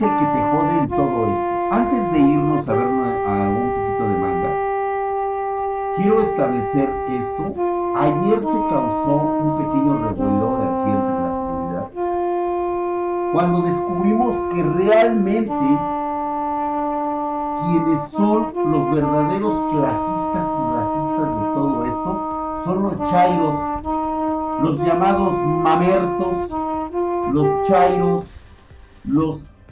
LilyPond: \new Staff \with { instrumentName = "saxophone" } { \time 4/4 \tempo 4 = 68 d'4 f'2 g'4~ | g'1~ | g'8 f'4 dis'2 c'8~ | c'4. f'2~ f'8~ |
f'4. d'2~ d'8~ | d'8 dis'8 f'8 d'8 dis'2~ | dis'2 d'4 dis'4 | f'2 dis'8 f'8 g'4 | }